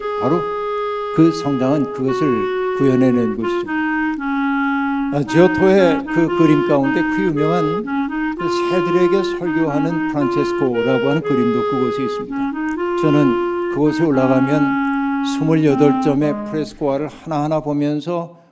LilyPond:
\new Staff \with { instrumentName = "clarinet" } { \time 4/4 \tempo 4 = 115 gis'1 | fis'2~ fis'8 f'8 dis'4 | cis'2 dis'4 cis'8 dis'8 | f'4 dis'4 gis'4 cis'8 dis'8 |
f'2 dis'8 cis'8 dis'8 f'8~ | f'8 ais'4 gis'2 cis'8 | dis'8 f'2 dis'8 cis'4~ | cis'2 c'4 gis4 | }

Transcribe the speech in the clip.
바로 그 성당은 그것을 구현해낸 곳이죠. 아, 지오토의 그 그림 가운데 그 유명한 그 새들에게 설교하는 프란체스코라고 하는 그림도 그곳에 있습니다. 저는 그곳에 올라가면 28점의 프레스코화를 하나하나 보면서